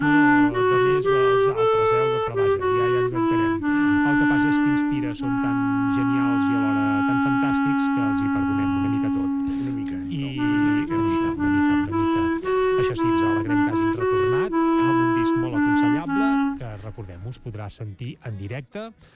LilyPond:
\new Staff \with { instrumentName = "clarinet" } { \time 4/4 \tempo 4 = 116 d'4 fis'4 g'4 a'4~ | a'8 g'8 fis'4 e'4 d'4~ | d'2 cis'2~ | cis'1~ |
cis'1 | d'4 e'4 d'4 e'4 | fis'4 e'4 d'8 e'8 fis'4 | e'2 d'4 cis'4 | }